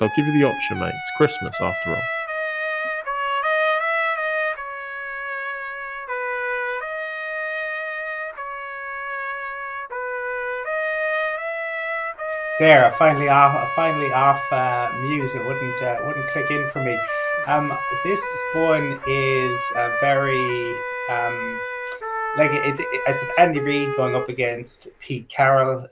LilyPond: \new Staff \with { instrumentName = "trumpet" } { \time 4/4 \tempo 4 = 79 gis''4 fis''4 e''4 dis''4 | cis''8 dis''8 e''8 dis''8 cis''2 | b'4 dis''2 cis''4~ | cis''4 b'4 dis''4 e''4 |
dis''4 cis''2. | b'4 d''4 e''8 d''8 cis''4 | b'4 cis''4 d''8 cis''8 b'4~ | b'4 a'4 b'4 gis'4 | }